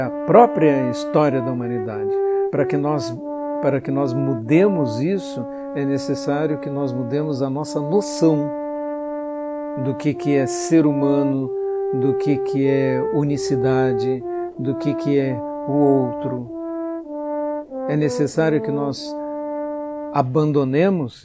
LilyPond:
\new Staff \with { instrumentName = "horn" } { \time 4/4 \tempo 4 = 95 d'2 e'8 fis'8 g'4 | fis'8 e'8 d'4 e'4 d'4 | cis'1 | d'1 |
f'4 d'4 g'2 | a'4 g'4. f'8 e'4 | d'2 e'4 d'4 | c'8 b8 a4 d'2 | }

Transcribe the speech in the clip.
a própria história da humanidade. Para que nós para que nós mudemos isso, é necessário que nós mudemos a nossa noção do que, que é ser humano, do que, que é unicidade, do que, que é o outro. É necessário que nós abandonemos,